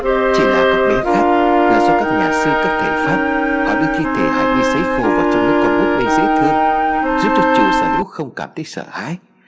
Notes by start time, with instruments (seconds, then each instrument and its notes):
0.00 bassoon C4, clarinet G4, oboe C5, flute D#5
1.02 bassoon D4, clarinet F4, oboe A#4, flute F5
2.01 bassoon D#4, clarinet D#4, flute G5
3.02 bassoon C#4
4.02 bassoon C4, oboe C5, flute G#5
4.99 bassoon D4, clarinet F4, oboe A#4
6.03 clarinet D#4, bassoon D#4, flute G5
7.01 bassoon C4, oboe C5, flute A5